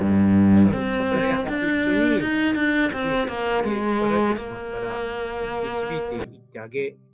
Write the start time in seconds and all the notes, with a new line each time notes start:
0.00 G2
0.73 C4
1.48 D4
2.20 D#4
2.55 D4
2.92 C4
3.27 A#3
3.64 G#3
4.36 A#3